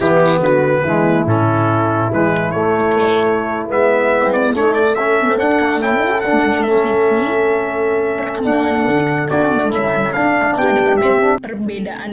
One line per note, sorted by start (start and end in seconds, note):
0.00 0.40 E3
0.00 0.86 B3
0.00 0.41 E4
0.00 0.42 G4
0.40 0.82 D3
0.40 0.83 F#4
0.40 1.27 B4
0.83 1.25 E3
0.83 1.27 G#3
0.83 4.95 E4
1.25 2.10 A2
1.25 2.11 C#4
1.25 2.12 A4
2.12 2.53 E3
2.12 2.54 G#3
2.12 2.51 B4
2.51 3.69 A3
2.51 3.68 A3
2.51 3.67 C#5
3.68 4.54 G#3
3.68 4.53 B3
3.68 4.32 E5
4.32 4.53 D5
4.54 4.96 A3
4.54 5.38 A3
4.54 4.73 C#5
4.73 4.94 D5
4.94 5.37 C#4
4.94 10.55 A4
4.94 5.37 E5
5.37 5.80 D4
5.37 5.81 D4
5.37 5.81 F#5
5.81 6.23 C#4
5.81 6.24 E4
5.81 6.21 G5
6.21 6.64 D4
6.21 6.67 D4
6.21 6.62 F#5
6.62 8.43 A3
6.62 8.44 C#4
6.62 8.42 E5
8.44 8.86 D4
8.44 9.29 D4
8.44 9.29 F#5
8.86 9.28 D3
9.29 9.72 D4
9.29 9.69 F#4
9.29 9.71 D5
9.69 10.15 C#4
9.69 10.12 E4
9.69 10.12 E5
10.12 11.00 D4
10.12 10.56 D4
10.12 10.55 F5
10.56 10.98 B3
10.56 11.38 G4
10.56 10.97 G5
10.97 11.21 C4
10.97 11.38 C4
10.97 11.38 E5
11.21 11.38 D4